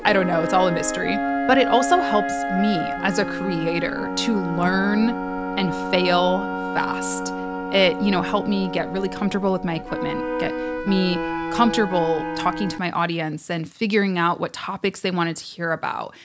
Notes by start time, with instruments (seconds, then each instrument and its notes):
0.00 bassoon C4, clarinet D#4, oboe G#4, flute D#5
1.00 clarinet C#4, bassoon C#4, flute F5
2.95 bassoon F3, flute G#5
3.94 bassoon F#3, oboe A#4, flute F#5
9.84 bassoon B3, clarinet D#4, oboe B4
10.83 bassoon E3, clarinet E4, flute G#5
11.86 clarinet D#4